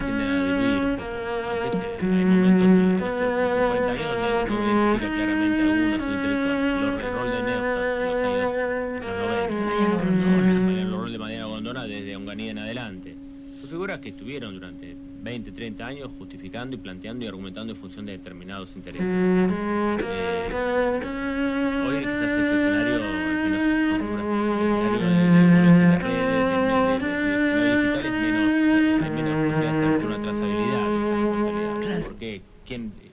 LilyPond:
\new Staff \with { instrumentName = "cello" } { \time 4/4 \tempo 4 = 60 cis'4 ais4 fis4 b4 | ais8 gis8 dis'4 cis'4 b4~ | b4 ais8 gis8 fis4 cis'4~ | cis'1~ |
cis'2. fis8 gis8 | ais8 b8 cis'4 d'4 dis'4 | gis4 f4 c'4 d'4 | dis'4 dis4 gis2 | }